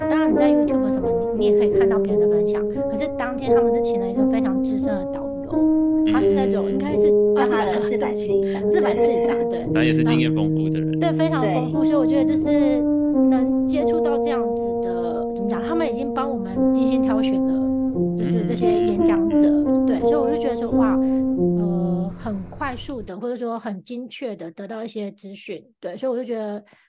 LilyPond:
\new Staff \with { instrumentName = "tuba" } { \time 4/4 \tempo 4 = 87 dis'8 d'8 c'8 ais8 gis8 g8 gis4 | cis'4 ais4 c'4 cis'4 | dis'4 g4 gis2 | g8 gis8 ais4 dis2~ |
dis4 dis'4 d'4 c'4 | ais1 | c'2 f4 f'8 e'8 | d'8 c'8 ais4 c'4 f4 | }